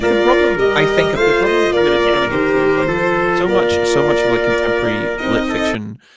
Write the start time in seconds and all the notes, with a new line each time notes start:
0.00 A#3 F4 A#4 D5
0.56 G3 G4 D#5
1.15 A3 F4 C5 F5
1.46 D#5
1.71 A#3 A#4 D5
2.29 D#3 G4 C5
2.86 F3 F4 A4
3.44 A#3 A#4 D5
5.17 C4 D#4 D#5
5.48 A4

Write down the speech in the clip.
I think the problem I think the problem that it's Yeah, running you- into is like so much so much of like contemporary lit fiction